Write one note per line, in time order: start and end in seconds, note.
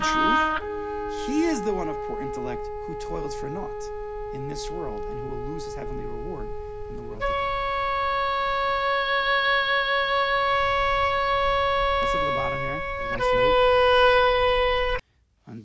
0.00 0.59 D#4
0.59 7.19 G#4
7.19 13.18 C#5
13.18 14.98 B4